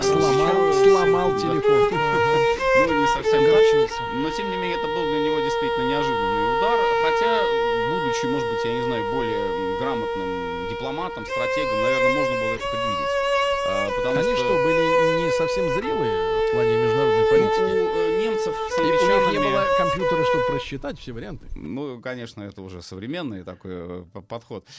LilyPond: \new Staff \with { instrumentName = "violin" } { \time 4/4 \tempo 4 = 93 g'2~ g'8 gis'8 ais'4 | c''8 ais'8 a'4 ais'2~ | ais'1~ | ais'1~ |
ais'4. c''2 cis''8~ | cis''4. b'2~ b'8~ | b'8 a'2.~ a'8~ | a'4 b'4 cis''4 b'4 | }